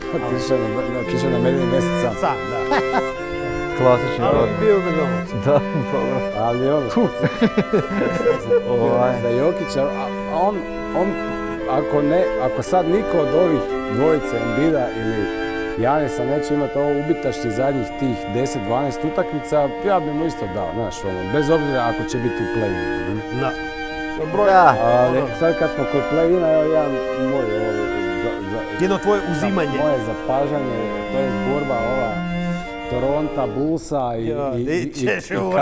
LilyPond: <<
  \new Staff \with { instrumentName = "violin" } { \time 4/4 \tempo 4 = 57 c''4. d''8 e''4 f''4 | e''4 d''2 e''4 | d''2 e''4 c''4 | d''4 e''8 f''8 g''4 f''4~ |
f''1 | g''4 gis''4 g''4 gis''4 | g''8 f''8 dis''4 f''4 g''4~ | g''4 f''2. | }
  \new Staff \with { instrumentName = "violin" } { \time 4/4 g'4 a'8 b'8 c''4. b'8 | c''4 b'4 d''4. c''8 | b'2. a'4 | g'2 a'2~ |
a'4 ais'2.~ | ais'2. c''4 | d''4 c''4. ais'4. | c''2. ais'8 gis'8 | }
  \new Staff \with { instrumentName = "viola" } { \time 4/4 e'4 f'4 g'4 f'4 | g'1~ | g'2 e'2 | d'4 c'8 d'8 e'4 d'4~ |
d'1 | dis'4 f'4 dis'2 | d'4 g'4 f'4 dis'4~ | dis'2. d'4 | }
  \new Staff \with { instrumentName = "cello" } { \time 4/4 c'4 f4 c4 d4 | e8 f8 g4 b4 c'4 | g2 gis4 a4 | b4 c'4 cis'4 d'4~ |
d'4 ais2. | dis'4 d'4 dis'4 c'4 | b4 c'4 d'4 dis'8 d'8 | c'8 ais8 gis8 g8 gis8 f8 ais4 | }
>>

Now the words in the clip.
Otišao na, na, na medeni mjesec sam. sam, da. Klasični Ali bio u McDonald'su. Da, dobro. Ali ono, što se, htio Ovaj. za Jokića, a on, on ako, ne, ako sad niko od ovih dvojice Embida ili Janisa neće imati ovo ubitačnih zadnjih tih 10-12 utakmica, ja bi mu isto dao, znaš, ono, bez obzira ako će biti u play-inu. Ne? Da. Broj, Da. Ali ono, sad kad smo kod play-ina, evo jedan moj, ovo, za, za, jedno tvoje za uzimanje. moje zapažanje, to je borba ova Toronta, Bullsa i, Jo, i, i, i